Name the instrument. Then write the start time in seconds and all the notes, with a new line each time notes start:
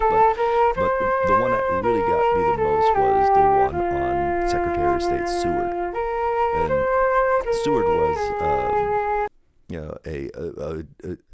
flute
0.00 A4
0.36 A#4
0.76 C5
1.82 A#4
2.57 A4
2.94 G4
3.71 F4
5.93 A#4
6.68 C5
7.45 A#4
8.15 G#4